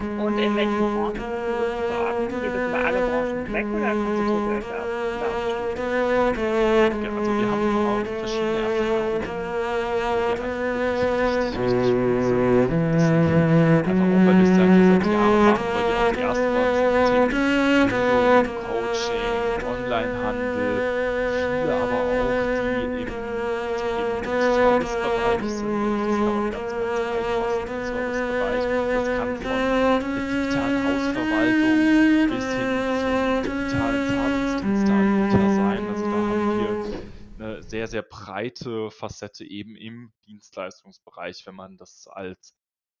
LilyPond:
\new Staff \with { instrumentName = "cello" } { \time 4/4 \tempo 4 = 52 gis4 ais4 b4 gis4 | ais4 b8 a8 gis4 a4 | ais4 b4 b,4 e4 | fis4 gis8 ais8 b4 cis'8 b8 |
ais4 b2. | ais4 b8 ais8 gis4 ais4 | b4. c'8 cis'4 dis'4 | c'4 cis'4 g4 gis4 | }